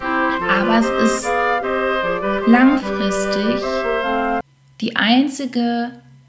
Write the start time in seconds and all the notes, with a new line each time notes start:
0.00 C4 E4 G4 C5
0.39 F3 F4 A4
0.61 B4 D5
0.79 C4 G4 C5 D#5
1.21 B3 G#4 D5 F5
1.59 C4 G4 C5 D#5
2.02 F3 G#4 D5
2.20 G3 G4 B4
2.40 G#3 C5
2.58 C4 F5
2.80 G3 G4 B4 D5
3.61 C4 C5 E5
3.83 A#3
4.02 A3 C4 F5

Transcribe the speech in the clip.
Aber es ist langfristig die einzige